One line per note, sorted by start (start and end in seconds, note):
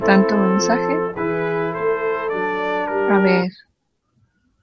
0.00 0.57 A3
0.00 1.12 C4
0.00 0.54 E4
0.00 1.15 A4
0.57 1.15 F3
0.57 1.13 A4
1.13 1.74 E3
1.13 2.30 E4
1.13 1.71 G#4
1.13 1.73 B4
1.71 2.86 A4
1.71 2.29 C5
1.77 2.32 A3
2.29 2.88 F#3
2.29 3.43 D4
2.29 2.86 D5
2.86 3.43 G3
2.86 3.43 G4
2.86 3.43 A#4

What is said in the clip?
tanto mensaje. A ver.